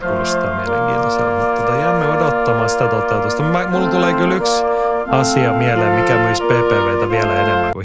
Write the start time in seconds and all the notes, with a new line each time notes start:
0.00 F3 A3 F4 C5
0.64 A#3 D5
3.70 A3 C4 C5
4.37 A#3 D5
5.05 A3 C4 F5
5.71 F3 F4 A4
6.38 A#3 A#4 D5
7.09 A3 C5 F5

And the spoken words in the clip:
kuulostaa mielenkiintoiselta, mutta tota, jäämme odottamaan sitä toteutusta. Mä, mulla tulee kyllä yksi asia mieleen, mikä myisi PPVtä vielä enemmän kuin